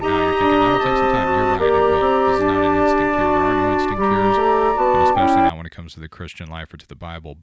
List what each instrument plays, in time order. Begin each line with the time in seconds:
0.00 bassoon D#4, clarinet G4, oboe D#5, flute A#5
0.40 bassoon D4
0.78 bassoon C4, flute A5
1.22 clarinet F#4
1.58 bassoon A#3, clarinet G4, oboe D5, flute A#5
2.00 bassoon C4
2.38 bassoon D4, flute A5
3.15 clarinet F#4
3.96 bassoon G3, clarinet G4, flute A#5
4.35 bassoon A3
4.74 bassoon B3, clarinet F#4, flute A5
5.13 bassoon C#4, clarinet E4, flute G5